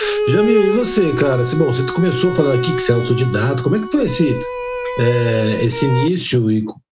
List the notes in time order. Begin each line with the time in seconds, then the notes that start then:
0.00 G#4
0.80 F#4
4.06 B4
5.71 A#4